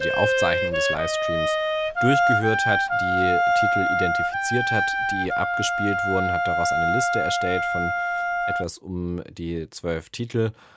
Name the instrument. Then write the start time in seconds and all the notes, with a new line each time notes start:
clarinet
0.00 C5
0.72 C#5
0.96 D#5
1.95 F5
2.41 G5
2.88 F5
4.31 G5
5.28 F5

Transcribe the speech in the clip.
die Aufzeichnung des Livestreams durchgehört hat, die Titel identifiziert hat, die abgespielt wurden, hat daraus eine Liste erstellt von etwas um die zwölf Titel